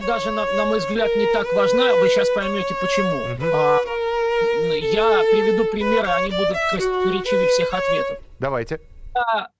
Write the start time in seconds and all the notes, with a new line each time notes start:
0.00 C#5
0.98 A#4
1.44 B4
2.40 C#5
3.40 B4
3.86 A#4
4.80 A4
5.79 B4
6.05 C#5
6.31 D5
6.53 E5
6.79 F#4
7.24 B4
7.71 C#5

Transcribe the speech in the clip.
даже, на, на мой взгляд, не так важна. Вы сейчас поймете, почему. Угу. А, я приведу примеры, они будут красноречивее всех ответов. Давайте. Я